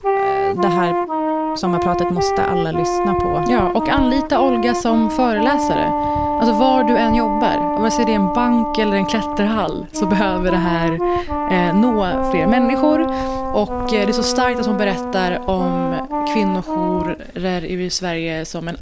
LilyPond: \new Staff \with { instrumentName = "saxophone" } { \time 4/4 \tempo 4 = 112 g'4 f'4 dis'4 f'4 | g'4 f'2 dis'4 | f'4 dis'4 d'2~ | d'1~ |
d'2~ d'8 dis'4 e'8~ | e'8 f'8 d'4. c'4.~ | c'4. b2~ b8~ | b4 c'4 d'4 dis'4 | }